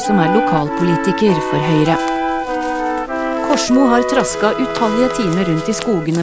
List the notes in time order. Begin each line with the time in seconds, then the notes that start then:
0.00 B3 D4 B4 G5
0.62 C#4 E4 A4 A5
1.23 D#4 F#4 B4
1.83 E4 G5
2.44 B3 D#4 F#5
2.77 A4
3.05 C4 E4 G4 E5
3.35 A4
3.66 B3 F#4 B4 D#5
4.26 E3 G#4 E5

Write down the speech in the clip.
som er lokalpolitiker for Høyre. Korsmo har traska utallige timer rundt i skogene